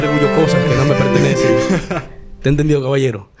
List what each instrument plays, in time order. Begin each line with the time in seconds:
0.00 cello A3, viola A4, violin C5 E5
0.22 cello G3
0.45 cello F3, violin D5
0.67 cello D3
0.88 cello G3, viola G4, violin B4
1.08 viola F4
1.31 cello C3, viola E4, violin G4 C5